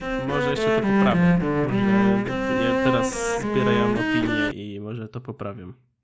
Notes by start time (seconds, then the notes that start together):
0.00 C4
0.30 B3
0.56 A3
0.83 G3
1.12 F3
1.40 D3
1.70 G3
2.28 C4
3.12 A#3
3.41 G#3
3.96 D#4
4.26 D4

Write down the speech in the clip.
może jeszcze to poprawią. Może ja teraz zbierają opinie i może to poprawią.